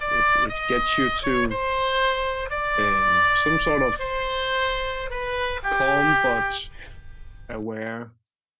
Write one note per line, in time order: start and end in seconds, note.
0.00 0.48 D5
0.48 1.22 D#5
1.22 1.47 C#5
1.50 2.50 C5
2.50 3.99 D5
3.99 5.10 C5
5.10 5.60 B4
5.62 6.62 G4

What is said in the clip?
It it gets you to um, some sort of calm but aware